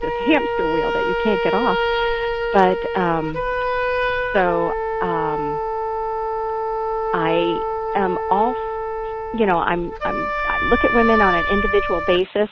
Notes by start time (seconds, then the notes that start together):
0.00 A#4
3.34 B4
4.43 A4
10.00 D5